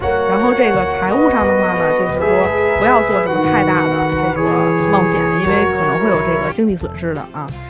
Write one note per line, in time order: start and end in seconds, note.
0.00 1.11 A#3
0.00 2.17 F#4
0.00 1.08 C#5
0.00 1.10 F#5
1.08 2.20 B3
1.08 5.45 B4
1.08 2.20 D#5
2.19 3.28 G#3
2.19 3.28 G#4
2.19 3.26 E5
3.26 4.34 D#3
3.26 4.36 F#4
3.26 4.35 F#5
4.34 5.43 E3
4.34 5.43 G#4
4.34 6.52 C#5
5.43 6.52 F#3
5.43 5.97 F#4
5.43 6.52 A#4
5.98 6.52 E4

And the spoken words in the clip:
然后这个财务上的话呢，就是说不要做什么太大的这个冒险，因为可能会有这个经济损失的啊。